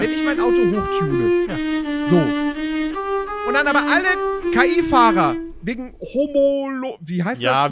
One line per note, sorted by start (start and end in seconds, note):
0.00 0.35 D#4
0.35 0.72 F4
0.74 1.10 G4
1.10 1.46 F4
1.50 1.84 D#4
1.84 2.54 D4
2.54 2.91 D#4
2.93 3.27 G4
3.27 3.63 G#4
3.65 4.02 D4
4.04 4.41 G4
4.42 4.77 F4
4.77 5.50 E4